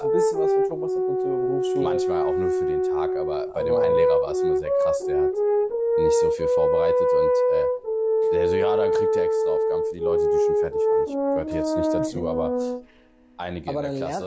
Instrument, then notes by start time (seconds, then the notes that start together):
horn
0.00 A4
0.34 G4
0.69 F#4
3.57 B4
4.27 F#4
4.64 C#5
5.00 F#4
5.32 G#4
5.70 A#4
6.38 B4
7.84 A4
9.97 G#4
10.71 A4
11.06 C#4
11.40 D#4
12.12 B3